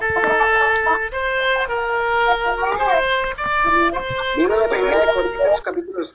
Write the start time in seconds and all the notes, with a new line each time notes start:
0.00 A4
1.12 C5
1.68 A#4
2.78 C5
3.37 D5
3.92 C5
4.48 A#4